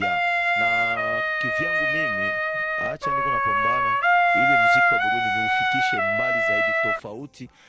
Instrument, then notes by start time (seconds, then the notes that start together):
trumpet
0.00 F5
0.96 D#5
3.01 C#5
4.02 F5
5.00 F#5
5.97 E5